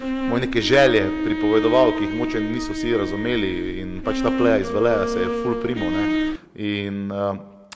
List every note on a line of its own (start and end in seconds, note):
0.00 0.57 C4
0.57 4.03 D#4
4.03 4.61 C4
4.62 5.75 A#3
5.75 6.33 D#4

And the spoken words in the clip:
moje neke želje pripovedoval, ki jih moče niso vsi razumeli in pač ta pleja iz Veleja se je full primo, ne. In, uh,